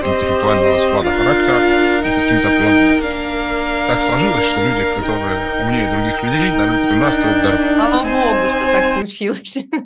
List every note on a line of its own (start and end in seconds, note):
0.00 1.01 C4
0.00 1.00 G4
0.00 1.00 C5
0.00 1.03 D#5
1.00 2.03 D4
1.00 2.00 F4
1.00 8.04 A#4
1.00 2.02 F5
2.00 3.00 D#4
2.00 2.98 D#4
2.00 3.00 G5
2.98 4.98 A#3
2.98 5.00 D4
2.98 5.00 F5
5.00 9.00 D#4
5.00 7.01 D#4
5.00 8.02 G5
7.01 8.00 D4
8.00 9.00 C4
8.00 9.02 C5
8.00 9.02 G#5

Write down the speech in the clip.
интеллектуального склада характера и каким-то определенным опытом. Так сложилось, что люди, которые умнее других людей, на рынке труда стоят дороже. Слава богу, что так случилось.